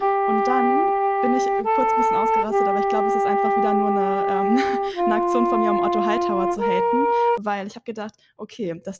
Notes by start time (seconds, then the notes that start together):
0.00 G4
1.63 A4
2.47 G4
4.92 F4
6.57 A#4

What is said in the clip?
Und dann bin ich kurz ein bisschen ausgerastet, aber ich glaube, es ist einfach wieder nur eine, ähm, eine Aktion von mir, um Otto Hightower zu haten, weil ich habe gedacht, okay, das